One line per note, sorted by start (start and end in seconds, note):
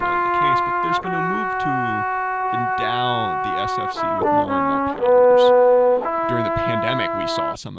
0.00 1.02 F4
1.03 3.96 F#4
3.96 4.21 E4
4.23 4.46 D4
4.46 4.97 C#4
4.98 6.00 B3
6.03 7.55 E4